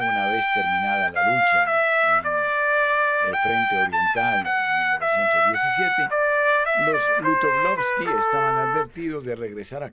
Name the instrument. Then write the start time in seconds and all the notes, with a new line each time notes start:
trumpet
0.00 G5
1.15 F5
1.66 E5
2.24 D5
3.32 G5
3.92 A5
4.16 G5
4.44 F#5
5.00 E5
5.54 F#5
6.10 D5
6.65 E5
6.93 D5
7.23 C5
7.76 B4
8.05 A4